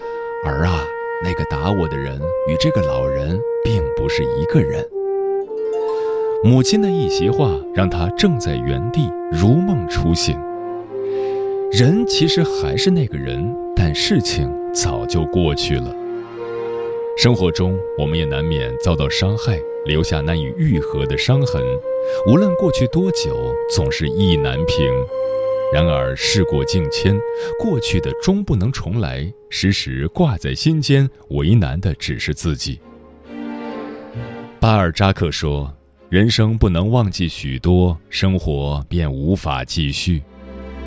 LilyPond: \new Staff \with { instrumentName = "horn" } { \time 4/4 \tempo 4 = 55 ais'2 c''4 ais'4~ | ais'8 g'8 a'4 g'4 f'4~ | f'2 g'2 | f'2. ais'4~ |
ais'2. a'8 b'8 | c''4 ais'4 a'8 b'8 c''4 | ais'2 gis'2~ | gis'1 | }